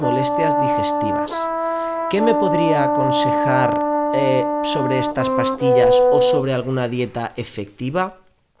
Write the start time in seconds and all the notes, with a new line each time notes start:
0.00 D4
1.30 E4
2.15 D4
5.15 C4
5.58 B3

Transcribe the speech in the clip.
molestias digestivas. ¿Qué me podría aconsejar eh, sobre estas pastillas o sobre alguna dieta efectiva?